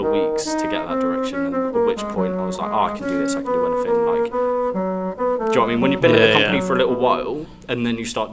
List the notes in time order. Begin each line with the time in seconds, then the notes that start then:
0.00 D#3
0.45 D#4
0.87 C4
1.31 C#4
1.51 C4
1.72 A#3
1.96 G#3
2.15 F#3
2.59 G#3
2.98 C#4
3.44 B3
3.86 A#3
4.30 B3
4.73 F#3
5.16 B3
5.38 A3
5.59 G#3
5.80 F#3
6.00 E3
6.47 F#3
6.85 B2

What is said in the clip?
of weeks to get that direction. And at which point I was like, oh, I can do this. I can do anything. Like, do you know what I mean? When you've been at Yeah, the company yeah. for a little while and then you start